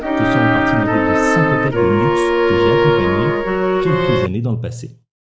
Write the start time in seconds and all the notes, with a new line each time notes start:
0.00 C#4 D#4 G4 D#5
0.86 C4 A4
1.71 A#3 F4 A#4 C#5
3.00 G#3
3.43 F#3 F#4
3.84 F3 C5